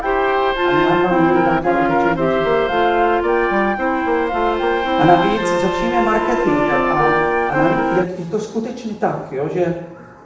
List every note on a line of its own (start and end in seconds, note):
0.00 0.54 E4
0.00 0.56 G4
0.00 1.33 C5
0.00 0.55 G5
0.55 1.09 F4
0.55 1.07 F4
0.55 1.09 A5
1.07 1.62 C4
1.07 1.61 E4
1.07 1.63 G5
1.33 1.60 A#4
1.62 2.15 C#4
1.62 2.15 F4
1.62 1.88 G#4
1.62 2.16 F5
1.88 2.15 A#4
2.15 2.42 C4
2.15 2.70 G4
2.15 3.22 C5
2.15 2.68 E5
2.44 2.69 A#3
2.68 3.22 A3
2.68 3.76 F4
2.68 3.21 F5
3.22 3.49 A#3
3.22 3.76 D5
3.22 4.27 G5
3.50 3.77 G3
3.76 4.04 C4
3.76 4.30 E4
3.76 6.46 C5
4.05 4.32 A#3
4.27 4.59 A3
4.27 4.82 F4
4.27 4.54 F5
4.58 4.84 A#3
4.58 5.36 G5
4.82 5.37 C4
4.82 5.36 E4
5.36 5.92 F3
5.36 7.52 F4
5.36 6.97 A5
5.92 6.18 F4
6.18 6.44 E4
6.44 6.70 D4
6.44 7.52 D5
6.70 6.96 C4
6.97 7.51 A#3
6.97 8.05 G5
7.52 8.05 C4
7.52 8.05 E4
7.52 7.76 C5
7.76 8.03 A#4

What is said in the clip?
a nějak nám uniká ta obyčejnost života. A navíc začíná marketing a, a navíc je, je to skutečně tak, jo, že,